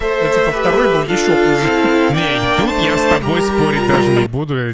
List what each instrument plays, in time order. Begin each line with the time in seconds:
0.00 cello A3, viola A4, violin C5 E5
0.51 viola G4, violin B4
1.06 cello D4, viola F4, violin A4 F5
1.60 cello C4, viola E4
2.12 cello A#3, viola D4, violin D5 G5
2.67 cello A3, violin C5 A5
3.21 cello G3, viola G4, violin A#4 A#5
3.76 viola F4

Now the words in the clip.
Ну, типа, второй был еще хуже. Не, тут я с тобой спорить даже не буду.